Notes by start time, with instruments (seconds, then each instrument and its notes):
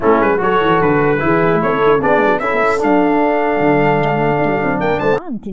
0.00 tuba A3, trombone C#4, horn E4, trumpet A4
0.19 tuba G#3, trumpet B4
0.38 tuba F#3, trombone F#4, horn A4, trumpet C#5
0.61 tuba E3
0.81 tuba D3, trumpet B4
1.19 tuba E3, trombone E4, horn G#4
1.61 tuba A3, horn A4, trumpet C#5
2.00 tuba B3, trombone D4, horn G#4, trumpet D5
2.39 tuba C#4, trombone E4, horn A4, trumpet E5
2.78 trombone D4, tuba D4, trumpet F5
3.59 tuba D3
4.38 tuba D4
4.63 tuba C4
4.79 tuba A#3, horn A#4, trumpet G5
4.99 tuba A3, horn C5, trumpet A5